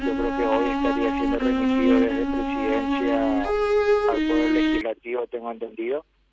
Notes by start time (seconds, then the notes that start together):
0.00 C#4
1.38 C4
2.08 C#4
3.44 G#4
4.12 D#4